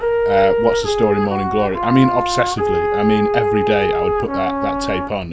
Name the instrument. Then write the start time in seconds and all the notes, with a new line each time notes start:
trombone
0.00 A#4
0.84 G#4
1.29 F#4
1.73 F4
2.57 G#4
4.26 C#4